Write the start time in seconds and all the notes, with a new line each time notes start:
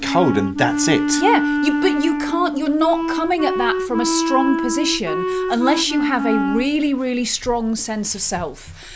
0.00 C#4
0.53 D4
2.77 E4
3.35 F#4
3.89 E4
5.02 F#4
5.56 E4
5.85 D4
6.12 C#4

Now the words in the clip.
code, and that's it. Yeah, you but you can't you're not coming at that from a strong position unless you have a really really strong sense of self.